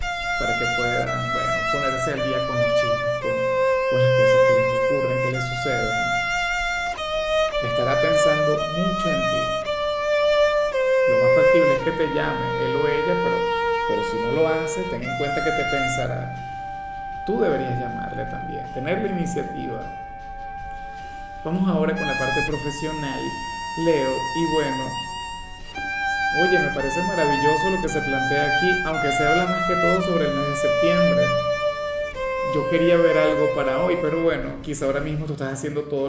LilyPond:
\new Staff \with { instrumentName = "violin" } { \time 4/4 \tempo 4 = 56 f''4 e''4 d''4 c''4~ | c''4 f''4. dis''8 d''4 | dis''4 d''4 c''4 ais'4~ | ais'2 f''4 g''4~ |
g''1~ | g''8 gis''8 ais''2. | g''4 a''4 g''4 f''8 e''8 | d''2 c''2 | }